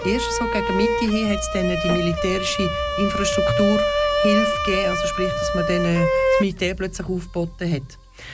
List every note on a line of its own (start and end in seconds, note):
0.00 1.07 A#4
1.10 2.16 D#5
2.16 5.91 D5
5.94 6.43 C5